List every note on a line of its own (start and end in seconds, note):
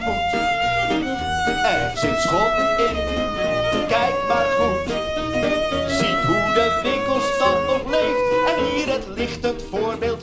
0.00 0.98 F5
1.01 1.95 F#5
1.95 2.93 E5
2.93 3.89 D#5
3.89 4.87 C#5
4.90 5.88 D#5
5.88 6.84 E5
6.84 7.82 C#5
7.87 8.86 B4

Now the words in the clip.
moed. Er zit schot in, kijk maar goed. Winkelstand nog leeft en hier het lichtend voorbeeld